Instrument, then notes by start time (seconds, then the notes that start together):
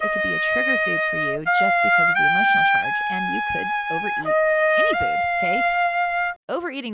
trumpet
0.00 D#5
1.45 F5
2.15 G5
2.82 G#5
4.24 D#5
4.93 F5